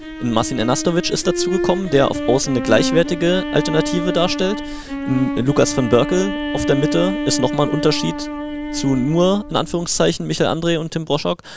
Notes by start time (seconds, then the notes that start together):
0.00 D#4
1.23 F4
1.84 D#4
2.12 D4
2.44 C4
3.04 D4
4.86 C#4
5.45 D4